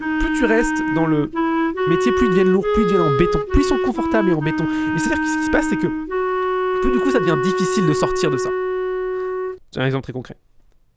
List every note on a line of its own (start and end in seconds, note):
0.00 1.27 D#4
1.32 1.73 E4
1.73 2.59 F#4
2.59 3.46 G#4
3.46 3.90 F#4
3.93 4.36 E4
4.38 6.07 D#4
6.07 9.55 F#4